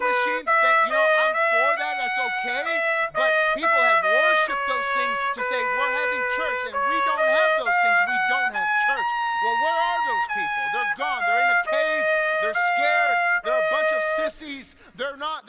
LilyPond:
\new Staff \with { instrumentName = "trumpet" } { \time 4/4 \tempo 4 = 134 b'4 e''4 dis''4 e''4 | fis''2 e''4 dis''4 | e''4 dis''4 cis''2 | b'2. cis''4 |
dis''4 f''4 fis''4 gis''4 | ais''2. gis''4~ | gis''8 fis''8 f''4 dis''2 | f''2 dis''2 | }